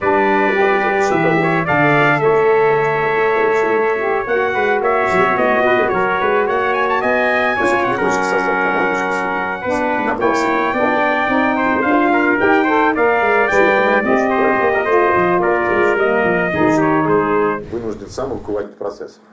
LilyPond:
<<
  \new Staff \with { instrumentName = "trumpet" } { \time 4/4 \tempo 4 = 109 d''2 e''4 f''4 | e''2.~ e''8. fis''16~ | fis''8. e''4 dis''4 cis''4 fis''16~ | fis''16 gis''16 a''16 gis''4. fis''4.~ fis''16~ |
fis''2~ fis''8 g''4.~ | g''4. f''4 g''4 f''8~ | f''8 g''4 dis''2~ dis''8 | d''4 dis''4. cis''8 c''4 | }
  \new Staff \with { instrumentName = "trumpet" } { \time 4/4 b'2~ b'8 cis''8 d''4 | cis''1~ | cis''16 b'8 cis''4. b'8 ais'8 b'8 cis''16~ | cis''8. dis''4 cis''8. ais'4.~ |
ais'4. b'4 cis''4 d''8~ | d''4 c''4 ais'4 c''8 d''8~ | d''2 c''8. ais'16 c''4 | ais'2 gis'8 g'8 gis'4 | }
  \new Staff \with { instrumentName = "saxophone" } { \time 4/4 d'4 g'2 a'4~ | a'2.~ a'16 g'8 fis'16~ | fis'1~ | fis'4.~ fis'16 f'8. cis'4.~ |
cis'4. d'4 e'4 d'8~ | d'8 dis'4 f'4 g'8 a'8 ais'8~ | ais'8 b'4 g'4. f'4~ | f'4 ais4 dis'2 | }
  \new Staff \with { instrumentName = "tuba" } { \time 4/4 g2 e4 d4 | a2.~ a8. ais16~ | ais16 gis8 ais8 fis8 b4 fis8 gis8 ais16~ | ais8. b4 cis'8. fis4.~ |
fis4. b4 ais4 b8~ | b8 c'4 d'4 dis'4 ais8 | gis8 g4 c'4 ais8 a8 f8 | ais8 gis8 g8 f8 dis4 gis4 | }
>>